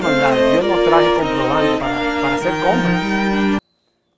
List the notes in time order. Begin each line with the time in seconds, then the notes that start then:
0.00 A3 C4 C5 F5
0.31 D#5
0.60 A#3 F4 A#4 D5
1.21 C4 D#4 D#5
1.51 A4
1.81 A#3 D4 A#4 F5
2.40 D#3 D#4 G5
2.70 F3
3.01 G3
3.31 D4